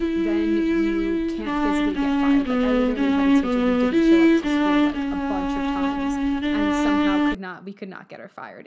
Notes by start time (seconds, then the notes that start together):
0.00 E4
1.45 D4
1.95 C#4
2.45 B3
2.96 C#4
3.43 B3
3.92 E4
4.43 D4
4.94 C#4
6.42 D4